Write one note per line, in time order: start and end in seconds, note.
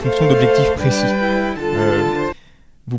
0.00 0.78 A3
0.00 0.77 A4
0.00 0.77 C5
0.00 0.78 F5
0.77 1.55 G3
0.77 1.16 D4
0.77 1.55 B4
0.77 1.55 G5
1.21 1.59 E4
1.55 2.33 D3
1.55 2.33 F4
1.55 2.15 A4
1.55 2.33 A5
2.15 2.33 C5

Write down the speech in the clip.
fonction d'objectifs précis. Vous